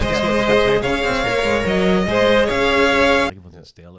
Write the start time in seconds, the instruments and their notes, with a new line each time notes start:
0.00 cello G#3, viola G#4, violin C5 D#5
0.81 cello C#4, violin C#5 F5
1.04 cello C4
1.23 cello A#3, viola A#4
1.42 cello G#3
1.65 cello F#3, violin D#5
2.07 cello G#3, viola G#4, violin C5
2.46 cello C#4, violin C#5 F5